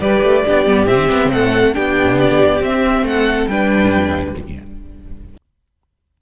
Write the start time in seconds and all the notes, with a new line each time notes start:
0.00 G3 G4 B4 D5
0.22 A3
0.44 B3 D4 G4
0.66 G3 B3
0.86 C4 E5
1.10 B3
1.31 A3 A4 F#5
1.73 B3 D4 G4 G5
2.17 D5
2.61 C4 E5
3.02 A3 F#5
3.09 A4
3.47 G3 D4 B4 G5